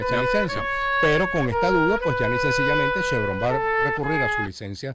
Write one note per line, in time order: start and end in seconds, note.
0.00 0.47 B4
0.47 1.47 C#5
1.50 2.00 A#4
2.00 3.49 B4
3.49 3.99 A4
4.02 4.48 G#4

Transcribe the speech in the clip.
esa licencia. Pero con esta duda, pues ya ni sencillamente Chevron va a recurrir a su licencia